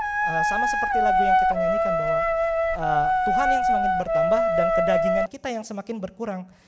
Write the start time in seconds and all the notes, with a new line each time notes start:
0.00 G#5
0.91 F#5
1.53 E5
2.79 F#5
4.05 E5